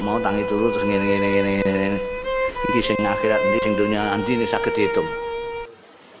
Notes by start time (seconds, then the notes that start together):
0.00 B4
2.23 C5
2.54 B4
2.82 C5
3.96 A#4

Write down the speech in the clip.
mau tangi turu terus ngene-ngene ngene-ngene. iki sing akhirat endi sing dunya endi saged diitung.